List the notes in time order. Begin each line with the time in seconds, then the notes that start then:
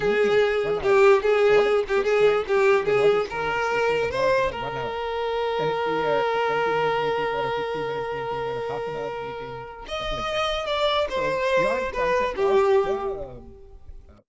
0.00 G#4
0.82 G4
1.22 G#4
1.88 G4
2.04 G#4
2.47 G4
2.85 G#4
3.30 A#4
4.10 C5
4.51 A#4
9.87 D#5
10.66 D5
11.09 C5
11.93 B4
12.36 G4